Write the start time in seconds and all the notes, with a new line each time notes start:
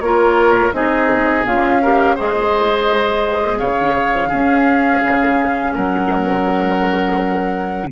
0.00 A#3 F4 A#4 C#5
0.72 C4 D#4 G#4 D#5
1.45 C#4 F4 F5
1.82 G4 A#4
2.15 G#3 G#4 C5 D#5
3.58 C#3 C#5 F5
4.28 C#4 G#4
5.03 C#3
5.74 F#3 A#4 F#5